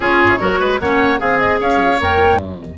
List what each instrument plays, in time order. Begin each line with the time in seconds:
0.00 bassoon C#4, clarinet F4, oboe G#4, flute C#5
0.38 bassoon F#3, clarinet F#4, oboe A#4
0.59 bassoon G#3, oboe B4
0.79 bassoon A#3, clarinet C#4, oboe C#5, flute F#5
1.18 bassoon C4, clarinet G#4, oboe G#4, flute F5
1.38 flute D#5
1.60 bassoon C#4, oboe C#5, flute F5
2.00 bassoon A#3, clarinet A#4, flute G5